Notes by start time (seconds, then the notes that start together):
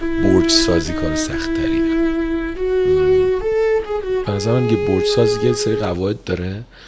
0.00 E4
0.87 D#4
1.30 E4
2.56 F#4
3.40 A4
3.85 G#4
4.02 F#4
4.25 G#4